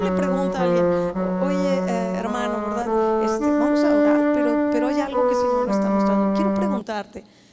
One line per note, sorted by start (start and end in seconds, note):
0.00 0.55 F#3
0.56 1.13 F3
1.14 2.24 F#3
2.24 2.80 G#3
2.85 3.39 A3
3.39 5.08 D4
5.11 5.67 B3
5.67 6.80 G3